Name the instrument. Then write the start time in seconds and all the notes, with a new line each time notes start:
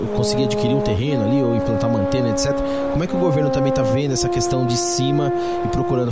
horn
0.00 G#3
0.99 C#4
3.03 C4
4.06 F4